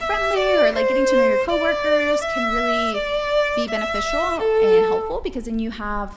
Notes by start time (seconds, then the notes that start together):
0.00 E5
0.36 D5
0.74 C5
1.49 D5
2.21 E5
2.94 D5
3.67 E5
4.39 A4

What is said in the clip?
friendly or like getting to know your coworkers can really be beneficial and helpful because then you have